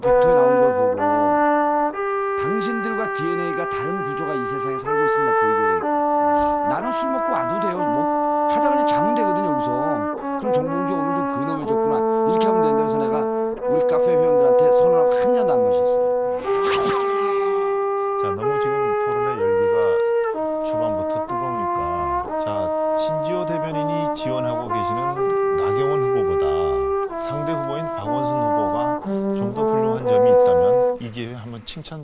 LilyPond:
\new Staff \with { instrumentName = "trombone" } { \time 4/4 \tempo 4 = 62 b4 d'4 g'2~ | g'4 a'4 d'4 e'4 | d'2~ d'8 cis'16 b16 cis'4 | a2 b2~ |
b4 g'2 gis'4 | ais'4 dis'4 f'4 dis'4~ | dis'8 d'8 dis'8 f'8 g'2 | e'4 d'4 g8 a8 b4 | }